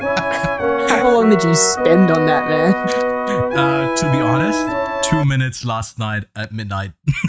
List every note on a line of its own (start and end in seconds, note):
0.00 0.58 C#4
0.00 0.60 E4
0.00 1.17 C#5
0.00 0.58 G#5
0.58 1.17 A#3
0.58 1.18 C#4
0.58 1.16 F#5
1.17 1.75 F#3
1.17 3.53 F#4
1.17 1.77 A#4
1.17 1.76 E5
1.76 3.51 B3
1.76 4.71 B4
1.76 3.50 D#5
3.50 4.09 E4
3.50 4.66 G#5
3.56 5.23 E4
4.09 4.67 D#4
4.66 5.23 C#4
4.66 5.23 C#5
4.66 5.23 A5